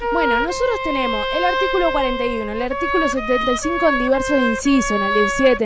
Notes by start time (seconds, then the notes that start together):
0.00 A#4
0.48 C5
2.69 C#5
3.16 D#5
3.61 C#5
4.12 C5
4.64 C#5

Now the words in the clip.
bueno, nosotros tenemos el artículo 41, el artículo 75 en diversos incisos, en el 17,